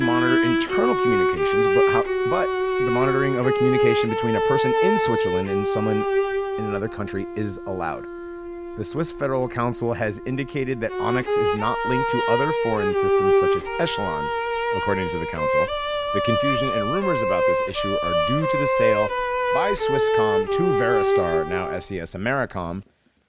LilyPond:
\new Staff \with { instrumentName = "violin" } { \time 4/4 \tempo 4 = 88 e'4 fis'4 g'4 fis'4~ | fis'4 gis'4 a'2 | g'2 f'2~ | f'1 |
fis'8 gis'8 ais'4.~ ais'16 gis'16 g'4 | ais'2~ ais'8 c''8 d''4~ | d''4 c''4 d''4 c''4 | b'4 a'4 g'2 | }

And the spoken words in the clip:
monitor internal communications, but how, but the monitoring of a communication between a person in Switzerland and someone in another country is allowed. The Swiss Federal Council has indicated that Onyx is not linked to other foreign systems such as Echelon, according to the council. The confusion and rumors about this issue are due to the sale by Swisscom to Verestar, now SES Americom.